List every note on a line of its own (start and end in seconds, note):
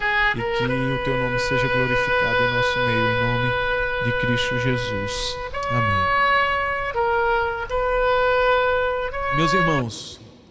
0.00 0.34 G#4
0.37 0.68 A#4
0.68 5.50 B4
5.52 6.94 C#5
6.94 7.65 A#4
7.69 9.12 B4
9.12 9.82 C#5